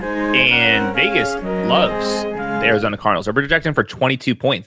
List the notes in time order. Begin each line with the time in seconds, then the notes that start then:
0.00 G#3 D#4 C5 G#5
0.45 A#3 C#4 A#4 F#5
0.70 C4
0.93 C#4 G#4 F5
1.41 F#3 A#4 D#5
1.84 G#3 C4 G#4
2.35 C#3 G#3 F5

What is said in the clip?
And Vegas loves the Arizona Cardinals. They're projecting for 22 points.